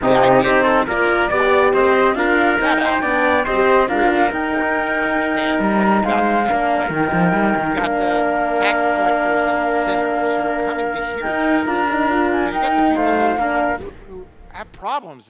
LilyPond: <<
  \new Staff \with { instrumentName = "flute" } { \time 4/4 \tempo 4 = 139 g'4 c''4 d''2 | dis''4 f''4 g''2 | dis''4 f''4 g''2~ | g''4 ais''4 f''2 |
g''2 f''2~ | f''1~ | f''2 g''4 ais''4~ | ais''8 gis''8 g''4 f''2 | }
  \new Staff \with { instrumentName = "trumpet" } { \time 4/4 dis'4 g'8 a'8 ais'4 d''4 | c''4 ais'4. c''8 d''4 | c''4 ais'2.~ | ais'2 c''4 ais'4~ |
ais'1~ | ais'1~ | ais'1~ | ais'2 c''4 ais'4 | }
  \new Staff \with { instrumentName = "horn" } { \time 4/4 c'4 dis'4 f'4 g'4~ | g'4 f'4 dis'4 d'4 | g'4 f'4 dis'2~ | dis'2. d'4 |
dis'2 d'2~ | d'1~ | d'2 dis'4 f'8 dis'8 | f'4 dis'2 d'4 | }
  \new Staff \with { instrumentName = "cello" } { \time 4/4 c4 c'4 ais4 b4 | c'4 d'4 dis'4 b4 | c'4 d'4 dis'2~ | dis'4 g4 gis4 ais4 |
dis8 f8 g8 dis8 ais2~ | ais1~ | ais2 dis'4 d'4~ | d'4 dis'4 a4 ais4 | }
>>